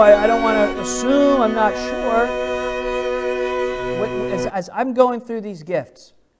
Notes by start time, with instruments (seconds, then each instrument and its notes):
0.00 cello A#3, viola C#4, violin F#4 F#5
0.75 cello B3, viola B3, violin D#5
2.25 viola F#4, violin B4
3.75 cello B2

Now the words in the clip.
I, I don't want to assume. I'm not sure. What, as, as I'm going through these gifts,